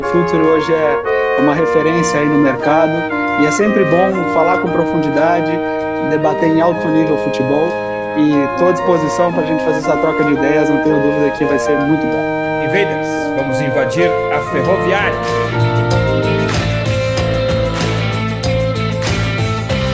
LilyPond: <<
  \new Staff \with { instrumentName = "trumpet" } { \time 4/4 \tempo 4 = 116 cis''2 dis''4 d''4~ | d''4 g''4 f''4 dis''4 | f''4 g''2. | ais''4 gis''2.~ |
gis''4 ais''4 gis''4 f''4 | g''4 gis''4. g''4.~ | g''2. f''4 | dis''4 d''4 ais'2 | }
  \new Staff \with { instrumentName = "horn" } { \time 4/4 gis'4 ais'4 c''4 ais'4~ | ais'2. c''4 | ais'1~ | ais'4 c''2. |
cis''2 c''4 ais'4~ | ais'4 c''4 d''4 ais'4~ | ais'2 c''2 | a'4 ais'4 f'4 g'4 | }
  \new Staff \with { instrumentName = "trombone" } { \time 4/4 f'2 fis'4 f'4~ | f'4 dis'4 f'4 g'4 | f'4 dis'2.~ | dis'1 |
f'2 dis'4 f'4 | dis'2 f'4 dis'4~ | dis'2. f'4~ | f'2 d'4 dis'4 | }
  \new Staff \with { instrumentName = "tuba" } { \time 4/4 cis'4 ais4 a4 ais4~ | ais4 dis'4 d'4 c'4 | d'4 dis'2. | g4 gis2. |
cis'8 c'8 ais4 c'4 d'4 | dis'4 gis4 ais4 dis4~ | dis4 dis'8 d'8 c'8 ais8 a4 | f4 ais4 ais,4 dis4 | }
>>